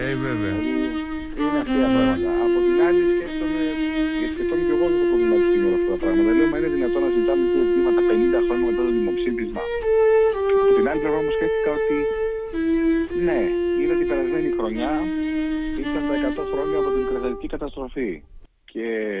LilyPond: \new Staff \with { instrumentName = "viola" } { \time 4/4 \tempo 4 = 110 dis'2~ dis'8 d'8 c'4 | f'2 dis'2 | f'2. e'4 | f'1~ |
f'4. ais'8 a'4 g'4 | a'2. e'4 | f'2. dis'4~ | dis'4 d'4 g'2 | }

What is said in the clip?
Ε, βέβαια. Δηλαδή είναι αστεία πράγματα. Από την άλλη σκέφτομαι γιατί σκεφτόμουν και εγώ έχω προβληματιστεί με όλα αυτά τα πράγματα. Λέω, μα είναι δυνατόν να συζητάμε τέτοια ζητήματα 50 χρόνια μετά το δημοψήφισμα. Από την άλλη πλευρά όμως σκέφτηκα ότι ναι, είδα την περασμένη χρονιά ήταν τα 100 χρόνια από την μικρασιατική καταστροφή και